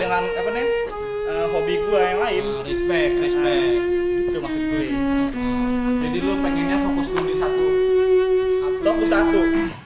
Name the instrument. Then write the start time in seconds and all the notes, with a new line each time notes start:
viola
0.00 A#4
0.90 G#4
2.67 F4
4.43 D#4
4.87 C#4
5.33 B3
6.19 C#4
7.07 F#4
8.81 E4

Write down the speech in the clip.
dengan apa nih eh, hobi gue yang lain. Ah, respect, respect. gitu maksud gue. Heeh. Jadi lu pengennya fokus dulu di satu fokus gitu ya? satu